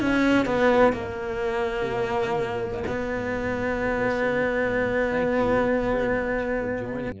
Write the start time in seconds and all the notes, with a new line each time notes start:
0.00 C#4
0.45 B3
0.93 A#3
2.86 B3